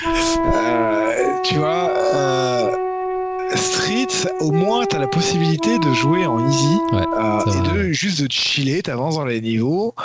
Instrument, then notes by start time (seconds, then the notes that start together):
saxophone
0.01 E4
1.13 F#4
4.44 G4
5.54 E4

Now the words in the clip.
tu vois. Street, au moins, tu as la possibilité de jouer en easy. Ouais, euh, et de juste de chiller, t'avances dans les niveaux.